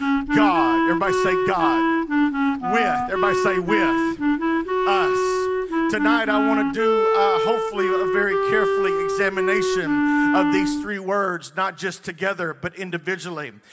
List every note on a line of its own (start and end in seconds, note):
0.00 0.23 C#4
0.27 0.52 D4
0.52 1.02 E4
1.02 1.54 F#4
1.56 2.07 E4
2.07 2.30 D4
2.30 2.56 C#4
2.59 3.11 B3
3.11 3.62 F#4
3.64 4.16 E4
4.17 4.38 D4
4.38 4.63 E4
4.64 5.68 F#4
5.68 5.93 E4
5.94 6.20 D4
6.24 6.75 C#4
6.75 7.73 A4
7.73 8.25 F#4
8.28 9.32 G4
9.32 9.82 F#4
9.82 10.85 D4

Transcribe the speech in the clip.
God. Everybody say God. With. Everybody say with. Us tonight I want to do uh, hopefully a very carefully examination of these three words, not just together, but individually.